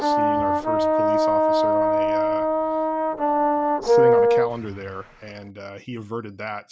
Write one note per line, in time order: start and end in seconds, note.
0.00 0.63 D4
0.63 3.17 D#4
3.17 3.82 D4
3.85 4.50 A#3